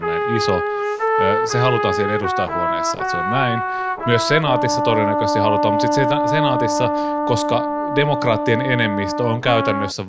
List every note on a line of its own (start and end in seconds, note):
0.01 0.99 G#4
0.99 1.49 A4
1.49 2.22 G#4
2.22 2.47 F#4
2.48 2.97 E4
2.99 3.98 F#4
3.99 4.44 E4
4.44 9.40 D4
9.44 9.92 C#4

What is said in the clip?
näin iso. Öö, Se halutaan siellä edustajahuoneessa, että se on näin. Myös senaatissa todennäköisesti halutaan, mutta sitten senaatissa, koska demokraattien enemmistö on käytännössä